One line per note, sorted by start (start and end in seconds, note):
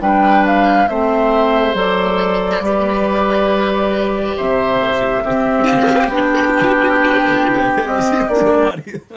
0.00 0.87 G3
0.00 0.87 D4
0.00 0.88 B4
0.00 0.45 G5
0.46 0.88 F5
0.88 1.74 A3
0.88 1.74 C4
0.88 2.63 C5
0.88 1.75 E5
1.74 2.60 F#3
1.74 2.61 A4
1.74 4.37 D5
2.60 4.34 G3
2.60 5.24 G4
2.60 4.36 B4
4.36 5.23 C3
4.36 5.23 C5
4.36 5.66 E5
5.23 6.08 C4
5.23 6.10 C4
5.23 8.71 G4
5.66 6.09 F5
6.08 7.82 B3
6.08 7.83 D4
6.08 7.86 G5
7.83 8.27 C4
7.83 8.28 C4
7.83 8.28 D#5
8.28 8.71 A#3
8.28 8.71 D4
8.28 8.71 D5